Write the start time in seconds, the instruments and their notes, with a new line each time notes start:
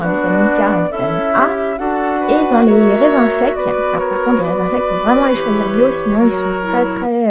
0.00 bassoon B3, clarinet D4, oboe F#4, flute D5
0.89 bassoon C#4, oboe E4, clarinet A4, flute E5
1.36 clarinet G4
1.77 bassoon D4, clarinet F#4, oboe A4, flute F#5
2.20 oboe B4
2.67 bassoon A#3, oboe C#5, flute E5
3.55 bassoon B3, oboe B4, flute D5
3.98 oboe A#4, flute C#5
4.42 oboe B4, flute D5
5.28 bassoon E3, clarinet G4, flute C#5
6.19 bassoon F#3, clarinet F#4, oboe A#4
6.62 clarinet E4